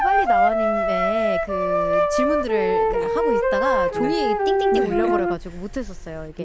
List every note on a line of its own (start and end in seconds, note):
0.00 0.24 G5
0.25 0.49 F5
0.49 1.47 E5
1.47 2.45 D5
2.47 2.92 A4
2.92 3.41 A#4
3.41 3.90 C5
3.91 4.38 G#4
4.38 4.87 G4
4.89 5.37 F4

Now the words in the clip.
빨리 나와님의 그 질문들을 네. 하고 있다가 종이 네. 띵띵띵 네. 올려버려가지고 못했었어요. 이게